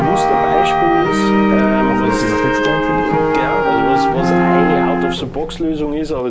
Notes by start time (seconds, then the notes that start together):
0.00 D#3 A#3 G4 D#5
1.04 G3 D#4 A#4
2.08 G#3 C5
2.60 G#4
3.11 D#3 A#4
3.62 C#4 G4
4.15 F3 C4 F4 G#4